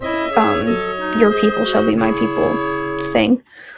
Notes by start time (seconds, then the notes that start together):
0.00 C#4 E4 D#5 E5
0.30 G#4 C#5
0.64 F#3 A4 D#5
0.97 D#4
1.28 G#3 G#4 C5
1.61 F#4
1.93 C#3 E4 G#4 C#5